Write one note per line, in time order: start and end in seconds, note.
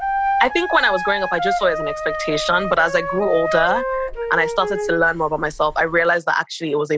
0.00 0.46 G5
0.48 1.38 G#5
1.38 1.59 F5
1.59 2.73 D#5
2.75 3.19 C#5
3.19 3.64 D#5
3.64 4.10 C5
4.15 4.57 A#4
4.57 5.03 G#4